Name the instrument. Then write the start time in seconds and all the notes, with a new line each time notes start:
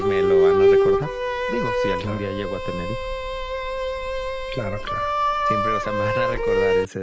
viola
0.00 G4
1.02 B4
2.05 C5
4.85 D5
5.83 C5
6.37 A#4